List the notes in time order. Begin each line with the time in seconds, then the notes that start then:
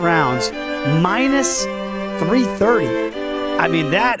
0.00 A3 A4 C5 F5
0.50 B3 D4 D5 G5
1.04 C4 E4 C5 E5
1.29 F4
1.56 G3 G4 D5
2.07 B4
2.59 A3 E4 A4 C5
3.11 B3 D4 G4 D5
3.61 C4 D#5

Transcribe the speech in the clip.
rounds, minus 330. I mean, that